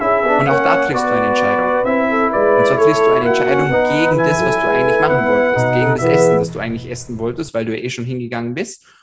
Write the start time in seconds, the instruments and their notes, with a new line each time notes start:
0.00 tuba C#4, trombone E4, horn G#4, trumpet E5
0.23 tuba B3, trombone D4
0.44 tuba A#3, trombone C#4, horn C#5, trumpet F#5
0.91 tuba B3, trombone F#4, horn B4, trumpet D5
1.84 tuba C4, trombone E4, trumpet E5
2.09 horn A4
2.31 tuba G#3, horn B4, trumpet D5
2.77 tuba A3, horn A4, trumpet C#5
3.21 tuba A#3, horn F#4, trumpet F#5
3.46 trombone C#4
3.70 tuba B3, trombone D#4, horn B4
4.12 tuba E3, trombone E4, trumpet G#5
4.38 tuba F#3, horn A4
4.62 tuba G#3, horn B4
4.84 tuba A3
5.08 tuba B3, trumpet F#5
5.53 tuba B2, trombone D#4
5.78 horn A4
5.97 tuba E3, trombone B3, horn G#4, trumpet E5